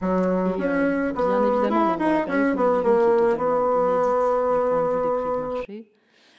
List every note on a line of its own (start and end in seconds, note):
0.01 0.57 F#3
0.57 1.14 C#4
1.15 1.69 B3
1.69 1.97 E4
1.98 2.27 D#4
2.27 2.56 C#4
2.56 2.83 B3
2.83 3.37 A#3
3.37 5.63 B3